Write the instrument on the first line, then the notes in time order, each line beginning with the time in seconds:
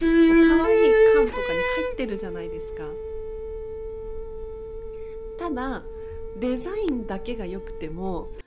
viola
0.01 E4
0.63 A4
1.32 B4
1.92 A4